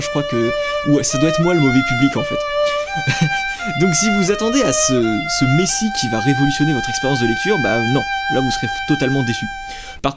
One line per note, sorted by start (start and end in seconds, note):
0.00 1.07 D5
1.09 1.43 D#5
1.43 2.14 F5
2.15 2.86 D5
2.86 3.57 G5
3.58 4.28 F5
4.28 4.99 D#5
5.02 5.68 F5
5.68 9.96 G5